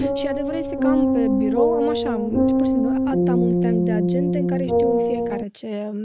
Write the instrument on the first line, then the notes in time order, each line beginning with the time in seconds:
tuba
0.00 C#4
0.78 C4
1.54 A#3
2.34 C4
3.11 F3
4.68 A#3